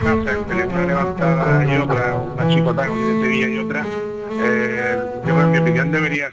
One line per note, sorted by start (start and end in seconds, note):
0.01 0.25 A3
0.25 0.49 G#3
0.49 0.70 F#3
0.70 0.94 F3
0.95 1.18 F#3
1.18 1.42 E3
1.45 1.66 D3
1.66 1.89 C#3
1.92 2.38 B2
2.38 2.85 E3
2.85 3.81 A3
3.81 4.29 G#3
4.29 4.76 A3
4.76 5.23 B3
5.24 6.15 E3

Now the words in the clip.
pasa entre una levantada y otra, o una chicotada, como dice día y otra, eh, yo creo, en mi opinión, debería